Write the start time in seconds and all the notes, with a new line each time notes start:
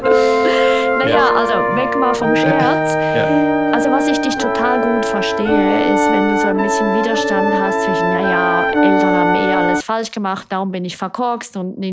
0.00 A3 C4 C5 F5
1.10 A#3 F4 A#4 D5
2.18 D#3 D#4 G5
3.26 D4
4.36 C#4 E4 A4
5.44 D4 F#5
6.53 C#4 E4 A5
7.09 D4
7.62 E4
8.22 G5
8.72 D4 F#5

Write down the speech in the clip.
Naja, ja. also weg mal vom Scherz. Ja. Also was ich dich total gut verstehe, ist, wenn du so ein bisschen Widerstand hast zwischen, ja, ja, Eltern haben eh alles falsch gemacht, darum bin ich verkorkst und nee,